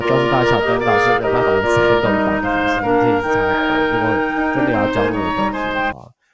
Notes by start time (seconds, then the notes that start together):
0.00 A#2 F4 A#4 D5
0.40 A#3
0.59 G4 D#5
0.80 G#4 D5 F5
1.21 D#3 G4 A#4 D#5
1.62 A#3 F4 D5
2.01 G3 D#4 D#5
2.42 G#3 C5 F5
2.82 A#3 D4 A#4
3.22 D#3 D#4 G5
4.35 D#4
4.55 D4
4.72 C4 C5
4.93 A#3 G#5
5.11 G#3 C#5 A#5
5.36 G3
5.52 G#3 C5 G#5
5.74 G5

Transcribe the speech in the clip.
教室大小跟老师没有办法一次 handle 一百个学生，这也是差很多。如果真的要教那么多东西的话，